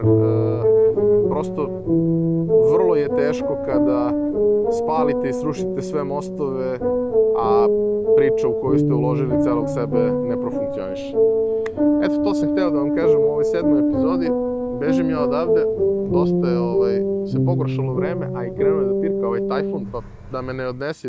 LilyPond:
\new Staff \with { instrumentName = "tuba" } { \time 4/4 \tempo 4 = 97 a,4 a8 gis8 fis4 e4 | a4 b8 cis'8 d'4 gis8 ais8 | b4 fis2 b8 a8 | gis4 a4 d4 d'8 cis'8 |
b4 cis'4 a4 d'4~ | d'4 a4 d'8 c'8 b4 | c'8 b8 a8 g8 f4 g4 | c4 fis4 g2 | }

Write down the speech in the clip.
e, prosto vrlo je teško kada spalite i srušite sve mostove, a priča u koju ste uložili celog sebe ne profunkcioniše. Eto, to sam hteo da vam kažem u ovoj sedmoj epizodi. Bežim ja odavde, dosta je ovaj, se pogoršalo vreme, a i krenuo je da pirka ovaj tajfun, pa da me ne odnese